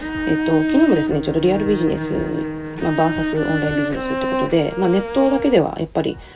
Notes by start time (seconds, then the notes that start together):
0.00 D#4
1.10 D#3
2.80 D#4
3.36 D4
3.95 C4
4.50 A#3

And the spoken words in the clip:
えっ、と昨日もですねちょっとリアルビジネスまあ、バーサスオンラインビジネスってことで、まあ、ネットだけではやっぱり、